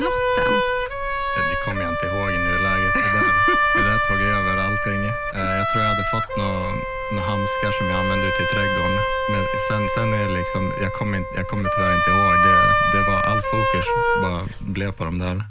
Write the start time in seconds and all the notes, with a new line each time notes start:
0.00 B4
0.89 C#5
1.74 D5
5.36 E5
6.29 C5
11.63 D5
13.42 C5
13.85 A#4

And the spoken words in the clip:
lotten? Det kommer jag inte ihåg i nuläget. Det där, det där tog över allting. Eh, Jag tror jag hade fått några, några handskar som jag använde ute i trädgården. Men sen, sen är det liksom, jag kommer, inte, jag kommer tyvärr inte ihåg. Det, det var allt fokus bara blev på de där.